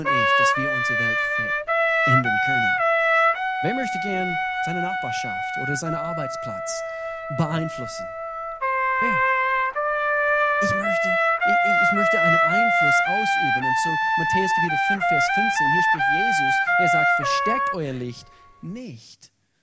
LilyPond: \new Staff \with { instrumentName = "trumpet" } { \time 4/4 \tempo 4 = 108 cis''4 d''2 e''4 | fis''4 e''4 fis''2~ | fis''2~ fis''8 e''4.~ | e''2.~ e''8 c''8~ |
c''4. d''2 e''8~ | e''8 f''4 e''4 f''4 g''8~ | g''8 a''2 g''8 f''8 g''8 | a''8. g''4~ g''16 f''4 cis''4 | }